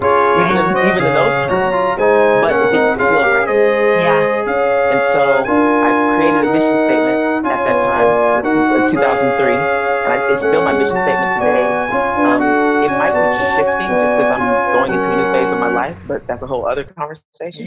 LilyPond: <<
  \new Staff \with { instrumentName = "trumpet" } { \time 4/4 \tempo 4 = 121 cis''4. dis''8 f''4 ais''4 | gis''4 fis''4 f''4 dis''4~ | dis''4 f''2 gis''4~ | gis''4 fis''2 gis''4~ |
gis''4 fis''4 f''2~ | f''4 fis''4 a''4 gis''4~ | gis''4 fis''4 gis''8 a''4 gis''8~ | gis''2 fis''2 | }
  \new Staff \with { instrumentName = "horn" } { \time 4/4 gis'4 ais'8 c''8 cis''2 | c''4 ais'4 gis'8 ais'8 c''4~ | c''4 cis''2 ais'4~ | ais'2. cis''4 |
d''4 ais'8 c''8 cis''2~ | cis''2. d''4 | cis''8 b'8 a'4 d''4 cis''4 | d''4 cis''8 b'8 ais'2 | }
  \new Staff \with { instrumentName = "trombone" } { \time 4/4 f'4 fis'4 gis'4 fis'8 f'8 | dis'4 cis'8 dis'8 f'8 g'8 gis'4~ | gis'2. f'4~ | f'4 dis'2 f'4~ |
f'4 fis'4 gis'2~ | gis'4 cis'4 fis'2 | f'4 fis'2.~ | fis'4 f'4 cis'2 | }
  \new Staff \with { instrumentName = "tuba" } { \time 4/4 cis'4 fis4 cis4 fis4 | gis4 ais8 c'8 cis'4 gis4~ | gis4 cis'2 d'4~ | d'4 dis'2 cis'8 b8 |
ais4 dis'4 cis'2~ | cis'4 a8 gis8 fis4 b4 | cis'8 d'4. cis'8 b8 cis'4 | b4 cis'4 fis2 | }
>>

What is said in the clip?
even right. in even in those terms, but it didn't feel right. Yeah. And so I created a mission statement at that time. This is a 2003, and I, it's still my mission statement today. Um, it might be shifting just as I'm going into a new phase of my life, but that's a whole other conversation.